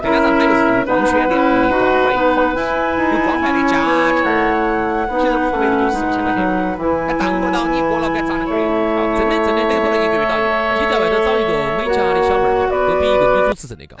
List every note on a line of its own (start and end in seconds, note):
0.00 0.87 C#4
0.00 0.85 E4
0.00 0.85 A#4
0.00 0.85 E5
0.85 1.28 B3
0.85 1.27 D#4
0.85 3.39 B4
0.85 2.55 F#5
1.27 1.68 C#4
1.27 1.70 E4
1.68 2.11 D#4
1.68 2.12 F#4
2.13 2.55 B3
2.13 2.54 D#4
2.54 5.07 E4
2.54 2.97 E4
2.54 4.23 G#5
2.97 3.39 D#4
3.41 3.83 C#4
3.41 5.07 C#5
3.83 4.23 B3
4.23 5.08 A3
4.23 6.77 F#5
5.07 5.51 B3
5.07 5.51 D#4
5.07 8.45 B4
5.51 5.92 A3
5.51 5.91 C#4
5.91 6.34 G#3
5.91 6.76 D#4
6.35 6.76 F#3
6.76 7.19 E3
6.76 10.15 E4
6.76 8.48 G#5
7.19 7.61 F#3
7.63 8.47 E3
8.45 11.84 A3
8.45 12.68 C#5
8.45 11.87 E5
10.15 11.84 A4
11.84 12.68 A#3
11.84 13.52 F#4
11.84 12.70 F#5
12.70 13.52 B3
12.70 13.52 B4
12.70 13.52 D5